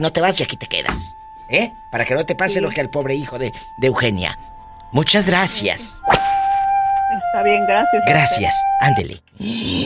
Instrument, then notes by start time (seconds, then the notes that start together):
flute
0.00 A5
6.02 G5
7.19 F5
8.41 G5